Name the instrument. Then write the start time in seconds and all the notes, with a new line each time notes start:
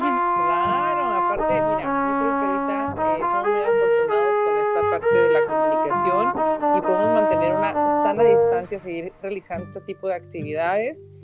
trombone
0.00 F4
1.39 D#4
1.82 C#4
2.96 D#4
3.21 F4
3.43 G#4
3.64 A#4
4.08 G#4
5.02 A#4
5.48 D#4
5.89 F4
6.37 D#4
6.60 D4
6.83 D#4
7.73 D4
8.15 A#3